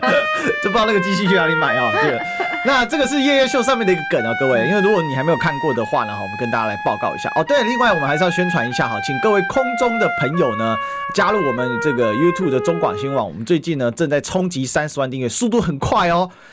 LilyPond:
\new Staff \with { instrumentName = "trumpet" } { \time 4/4 \tempo 4 = 145 dis''4 d''4 c''4 ais'4 | dis''4 f''2 g''4~ | g''2 fis''4 gis''4 | ais''2 gis''2~ |
gis''2 ais''4 gis''8 fis''8 | gis''4 g''2 f''4~ | f''4 cis''2 c''4 | ais'4 c''4 gis'2 | }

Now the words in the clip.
就不知道那个机器去哪里买啊。对，那这个是夜夜秀上面的一个梗啊，各位，因为如果你还没有看过的话呢，哈，我们跟大家来报告一下哦。对，另外我们还是要宣传一下哈，请各位空中的朋友呢 加入我们这个 YouTube 的中广新闻网，我们最近呢正在冲击三十万订阅，速度很快哦，